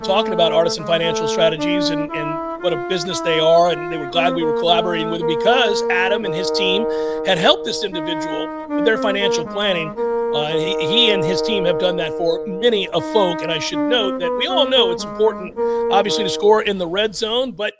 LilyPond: \new Staff \with { instrumentName = "bassoon" } { \time 4/4 \tempo 4 = 116 a4. gis8 a4 d'4 | e'4 f'4 e'4 f'4 | c'8 ais8 a4 ais2 | dis2.~ dis16 dis'8.~ |
dis'8. d'8 c'8 ais8 gis4 ais8.~ | ais16 dis2.~ dis8.~ | dis4 dis'4. d'8 c'8 b8 | c'8 ais8 gis4 ais4 dis4 | }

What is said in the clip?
talking about Artisan Financial Strategies and and what a business they are, and they were glad we were collaborating with them because Adam and his team had helped this individual with their financial planning. Uh, and he, he and his team have done that for many a folk. And I should note that we all know it's important, obviously, to score in the red zone, but